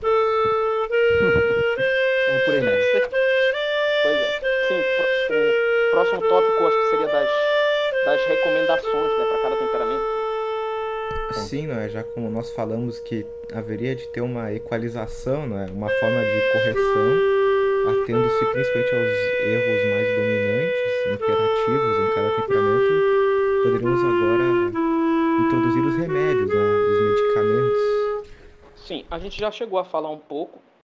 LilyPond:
\new Staff \with { instrumentName = "clarinet" } { \time 4/4 \tempo 4 = 68 a'4 ais'4 c''4 b'8 c''8 | d''4 c''4 ais'4 a'4 | d''4 c''4 a'2~ | a'4 ais'2.~ |
ais'2 c''4 g'4~ | g'8 a'8 b'2. | a'4. g'4. f'4 | e'4. fis'8 gis'2 | }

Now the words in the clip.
Tá? é por aí mesmo. Pois é. Sim, o próximo tópico acho que seria das, das recomendações né, para cada temperamento. Sim, não é? Já como nós falamos que haveria de ter uma equalização, não é? Uma forma de correção atendo-se principalmente aos erros mais dominantes, imperativos em cada temperamento, poderíamos agora introduzir os remédios, né? os medicamentos. Sim, a gente já chegou a falar um pouco,